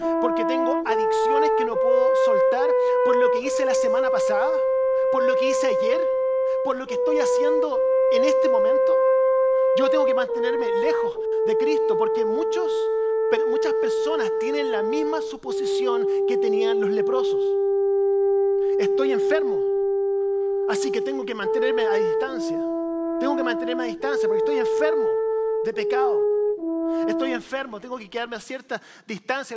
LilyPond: \new Staff \with { instrumentName = "horn" } { \time 4/4 \tempo 4 = 70 e'4 a'4 c''4 b'4 | c''1 | b'4 c''2. | ais'4 a'2.~ |
a'2 g'2~ | g'1~ | g'4 a'4 e'2 | a'2 gis'4 e'4 | }